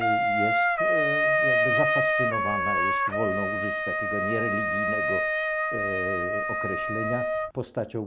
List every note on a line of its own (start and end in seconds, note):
0.00 0.77 F5
0.77 2.31 D#5
2.31 3.08 C#5
3.11 7.51 D#5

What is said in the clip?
jest e, jakby zafascynowana, jeśli wolno użyć takiego niereligijnego określenia, postacią